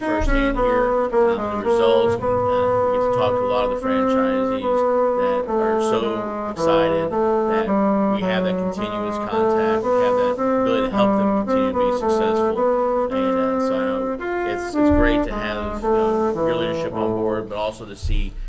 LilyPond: \new Staff \with { instrumentName = "bassoon" } { \time 4/4 \tempo 4 = 110 dis'8 cis'8 b4 ais8 gis8 ais4 | b2. c'4~ | c'8 b4. a4 gis4 | e4 a4 g4 fis4 |
gis4 a4 b4 c'4 | g4 c'8 b8 a4 b4 | c'2 f'4 d'4 | gis4 a4 e4 a,4 | }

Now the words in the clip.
firsthand here um, in the results, and uh, we get to talk to a lot of the franchisees that are so excited that we have that continuous contact, we have that ability to help them continue to be successful, and uh, so I know it's it's great to have you know your leadership on board, but also to see